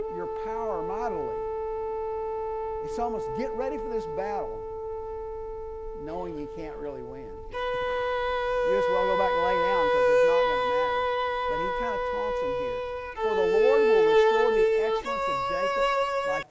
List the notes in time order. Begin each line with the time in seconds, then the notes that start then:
0.00 A4
7.53 B4
13.15 A4
15.04 C#5